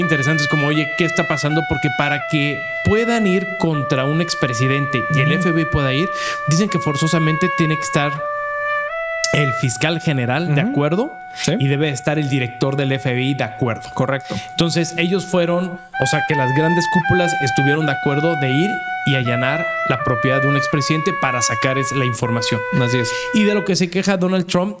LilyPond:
\new Staff \with { instrumentName = "trumpet" } { \time 4/4 \tempo 4 = 81 d''4 e''4 fis''4 e''4~ | e''4 d''2.~ | d''4 cis''2 d''4 | e''4 fis''2.~ |
fis''1~ | fis''4. g''8 a''4 g''4 | fis''2 e''4 d''4 | cis''2 b'2 | }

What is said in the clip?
interesante. Es como, oye, ¿qué está pasando? Porque para que puedan ir contra un expresidente y el FBI pueda ir, dicen que forzosamente tiene que estar el fiscal general de acuerdo y debe estar el director del FBI de acuerdo. Correcto. Entonces ellos fueron, o sea que las grandes cúpulas estuvieron de acuerdo de ir y allanar la propiedad de un expresidente para sacar la información. Así es. Y de lo que se queja Donald Trump,